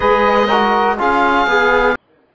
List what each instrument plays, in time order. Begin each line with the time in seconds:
0.00 cello G#3, trombone G#4, saxophone B4, oboe D#5
0.47 trombone F#4, saxophone A#4
0.97 cello C#4, trombone F4, saxophone G#4, oboe F5
1.46 cello B3, trombone G#4